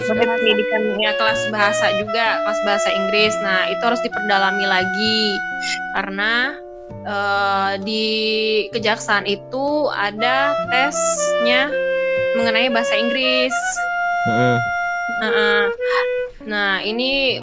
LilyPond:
\new Staff \with { instrumentName = "clarinet" } { \time 4/4 \tempo 4 = 118 b'2 cis''4 dis''4 | e''1 | fis''2.~ fis''8. d''16~ | d''1~ |
d''1 | e''4 f''8 e''8 d''4 c''4~ | c''4 cis''4 dis''8 f''16 fis''16 f''4~ | f''2 ais'4 b'4 | }